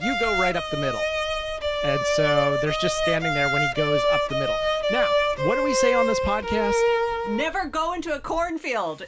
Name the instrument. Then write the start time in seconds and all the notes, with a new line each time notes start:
violin
0.00 F5
0.53 D#5
1.61 D5
2.66 D#5
3.21 F5
3.75 D5
4.30 D#5
4.82 D5
5.36 C5
6.42 A#4